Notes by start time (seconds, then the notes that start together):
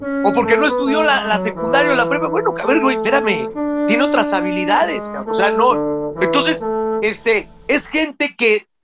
0.00 C#4
0.43 A3
0.67 B3
0.84 A3
1.09 G#3
1.30 F#3
1.54 E3
2.62 A3
3.54 D4
4.81 G#3
5.25 A3
5.67 D3
6.14 E3
6.59 A3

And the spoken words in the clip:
o porque no estudió la, la secundaria o la prepa. Bueno, a ver, güey, espérame, tiene otras habilidades, cabrón. o sea, no. Entonces, este, es gente que